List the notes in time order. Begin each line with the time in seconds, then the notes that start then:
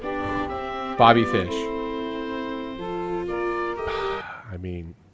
0.00 B3 D4 G4 D5
0.48 C4 E5
0.96 G3 B3 D5
1.21 F4
1.43 A3 C4 E4 C5
2.76 F3 F4 A4
3.27 A#3 A#4 D5
3.76 A3 G4 D#5
4.00 G3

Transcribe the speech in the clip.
Bobby Fish. I mean,